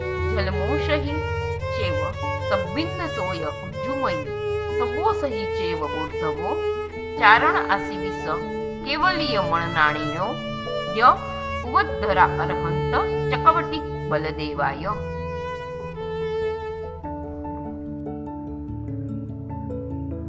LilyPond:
\new Staff \with { instrumentName = "violin" } { \time 4/4 \tempo 4 = 113 fis'4 gis'4 ais'4 c''4 | cis''8 c''8 cis''2 c''4 | gis'2 a'4 b'8 a'8 | gis'4 a'2.~ |
a'4 d''4 e''4~ e''16 d''8.~ | d''4 cis''4 a'2~ | a'1 | b'2 a'2 | }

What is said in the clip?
જલમો સહી, ચેવ સબ્બિન્ન સોય, ઉજ્જુમય, સબો સહી, ચેવ, બુદ્ધવો, ચારણ આસિવિસ કેવલીય મણનાણીનો ય उवद्धरा अरहंत चकवटी बलदेवाय.